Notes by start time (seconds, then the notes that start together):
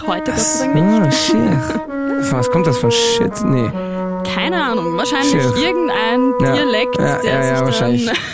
0.00 D#4
1.87 C#4
2.35 B3
2.81 A#3
3.29 G#3
3.72 F#3
4.67 B3